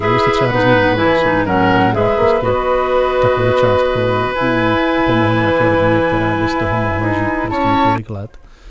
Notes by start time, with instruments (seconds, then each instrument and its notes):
0.00 bassoon E4, clarinet G#4, oboe B4, flute E5
0.48 bassoon B3, clarinet D#4, flute F#5
0.96 bassoon E3, clarinet E4, flute G#5
1.23 clarinet D#4
1.45 bassoon F#3, clarinet C#4, oboe A#4, flute F#5
1.92 bassoon G#3, clarinet G#4, oboe B4, flute E5
2.16 bassoon A#3
2.41 bassoon B3, clarinet F#4, flute D#5
4.33 bassoon E4, clarinet E4, flute G#5
5.33 bassoon E3
6.52 bassoon E4
7.01 bassoon D#4
7.48 bassoon C#4, oboe C#5, flute A5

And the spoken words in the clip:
Mně by to třeba hrozně líbilo osobně, já bych hrozně rád prostě takovou částkou mm, pomohl nějaké rodině, která by z toho mohla žít prostě několik let